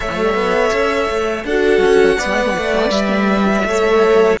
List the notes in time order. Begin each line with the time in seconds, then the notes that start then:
0.00 A3 A4 C#5 E5
0.34 B3
0.72 C#4
1.09 A3
1.44 D4 F#4 A4 F#5
1.80 C#4
2.17 B3 B4 D5
2.56 A3
2.90 G3 E5
3.64 A3 A4 C#5